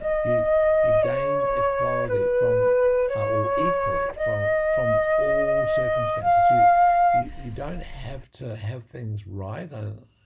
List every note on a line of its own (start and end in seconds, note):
0.00 1.03 D#5
1.03 2.06 C#5
2.07 3.08 B4
3.08 4.11 C#5
4.16 6.21 D#5
6.21 7.24 F5